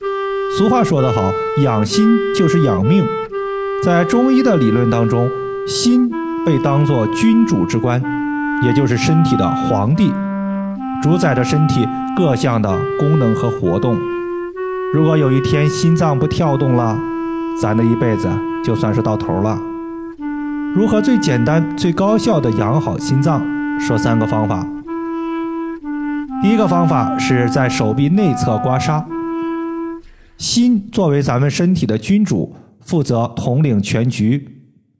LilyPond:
\new Staff \with { instrumentName = "clarinet" } { \time 4/4 \tempo 4 = 64 g'4 a'4 g'4 a'8 g'8~ | g'2~ g'8 e'4.~ | e'8 d'4 c'4 g4 c'8~ | c'4. g'4 f'4 fis'8~ |
fis'4. e'2~ e'8~ | e'4. d'2 e'8~ | e'8 d'2 e'4 d'8 | c'2 b4 e'4 | }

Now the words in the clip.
俗话说得好，养心就是养命。在中医的理论当中，心被当作君主之官，也就是身体的皇帝，主宰着身体各项的功能和活动。如果有一天心脏不跳动了，咱的一辈子就算是到头了。如何最简单、最高效的养好心脏？说三个方法。第一个方法是在手臂内侧刮痧。心作为咱们身体的君主，负责统领全局，